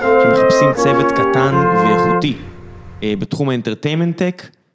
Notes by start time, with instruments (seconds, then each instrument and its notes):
0.00 tuba A3, trombone C4, horn C5, trumpet F5
0.36 trumpet D#5
0.75 tuba A#3, trombone C#4, horn F4, trumpet C#5
1.14 horn G4
1.50 tuba F3, trombone F4, horn A4, trumpet C5